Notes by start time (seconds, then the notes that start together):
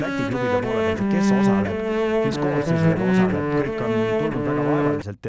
0.00 C#4
0.32 B3
0.63 A3
0.98 G3
1.67 A3
2.32 D3
2.65 E3
2.96 F#3
3.31 D3
3.65 A3
4.32 D3